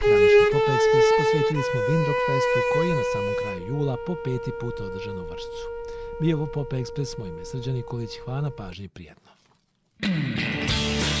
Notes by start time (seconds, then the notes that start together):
0.01 G#4
0.51 A4
1.54 B4
3.58 A#4